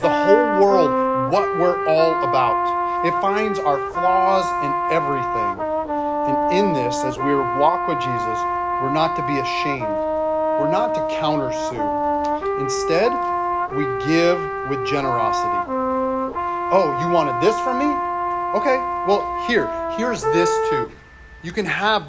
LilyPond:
\new Staff \with { instrumentName = "trombone" } { \time 4/4 \tempo 4 = 92 d'4 c'4 g'4 f'4~ | f'4 g'4 f'2~ | f'8 dis'8 d'2 f'4~ | f'2. dis'4~ |
dis'2 d'4 g'4 | f'4 g'2 f'4 | c'4 f'2.~ | f'2 e'4 a'4 | }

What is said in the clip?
the whole world what we're all about. It finds our flaws in everything. And in this, as we walk with Jesus, we're not to be ashamed we're not to countersue. Instead, we give with generosity. Oh, you wanted this from me? Okay, well, here, here's this too. You can have